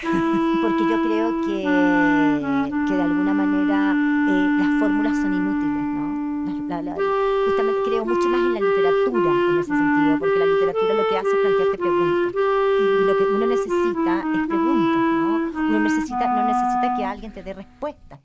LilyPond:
\new Staff \with { instrumentName = "clarinet" } { \time 4/4 \tempo 4 = 112 e'2. d'4~ | d'8 cis'8 d'2.~ | d'1~ | d'4 g'2 f'4 |
g'4 f'4 d'4 g'4 | a'4 g'4 f'4 g'4~ | g'4. f'8 e'8 dis'8 e'4~ | e'4 dis'4 b2 | }